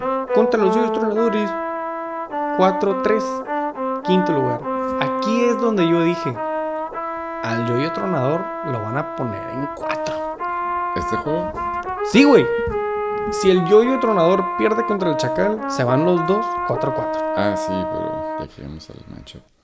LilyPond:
\new Staff \with { instrumentName = "trombone" } { \time 4/4 \tempo 4 = 104 c'8 b8 a4 e'2 | d'4 c'4 d'8 c'8 d'4 | c'2 e'4 dis'4 | e'1~ |
e'4 dis'4 f'4. dis'8 | f'8 fis'16 gis'16 ais'4 gis'4. fis'8 | f'2 dis'4 cis'8 dis'8 | f'4 dis'2. | }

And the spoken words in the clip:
Contra los Yoyos Tronadores 4-3. Quinto lugar. Aquí es donde yo dije. Al Yoyo Tronador lo van a poner en 4. ¿Este juego? Sí, güey. Si el Yoyo Tronador pierde contra el Chacal, se van los dos 4-4. Ah, sí, pero ya que llegamos al matchup.